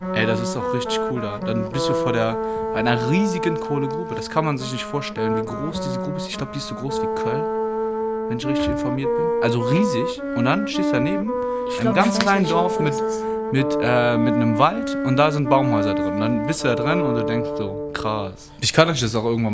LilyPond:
\new Staff \with { instrumentName = "bassoon" } { \time 4/4 \tempo 4 = 105 fis4 b8 a8 gis8 fis8 e4 | a1 | gis4 a8 gis8 fis4 gis4 | a2~ a8. d'4 ais16~ |
ais8. b4 cis'4 d'4 b16~ | b8. g4 a2 d16~ | d8. d'4 cis'4~ cis'16 d'4~ | d'4 d2. | }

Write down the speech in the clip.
Ey, das ist auch richtig cool da. Dann bist du vor der einer riesigen Kohlegrube. Das kann man sich nicht vorstellen, wie groß diese Grube ist. Ich glaube, die ist so groß wie Köln, wenn ich richtig informiert bin. Also riesig. Und dann stehst du daneben, Ich in einem glaub, ganz kleinen Dorf mit. Mit, äh, mit einem Wald und da sind Baumhäuser drin. Und dann bist du da drin und du denkst so, krass. Ich kann euch das auch irgendwann